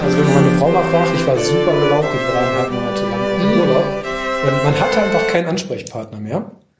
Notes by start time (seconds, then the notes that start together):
0.00 F3 B3 D4 G4
0.64 E3 C4 G4 C5
1.34 D3 F4 A4 D5
1.71 B4
2.00 C3 G4 C5 E5
2.69 G3 B4 D5
4.03 C4 C5 E5
4.70 B3 A4 F#5
5.06 A3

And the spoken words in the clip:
Also wenn man meine Frau mal fragt, ich war super gelaunt die dreieinhalb Monate lang auch im mm. Urlaub. Ähm, man hatte einfach keinen Ansprechpartner mehr.